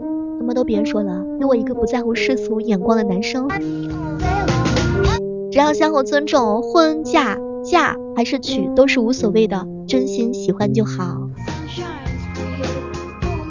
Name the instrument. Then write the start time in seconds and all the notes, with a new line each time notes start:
tuba
0.00 D#4
0.72 D4
1.38 C4
1.74 A#3
2.13 G#3
2.80 A#3
3.50 D#3
4.92 G3
5.65 G#3
6.37 A#3
7.02 B3
8.46 C4
9.18 F3
9.88 G3
10.59 C3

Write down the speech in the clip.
什么都别说了，有我一个不在乎世俗眼光的男生，只要相互尊重，婚嫁嫁还是娶都是无所谓的，真心喜欢就好。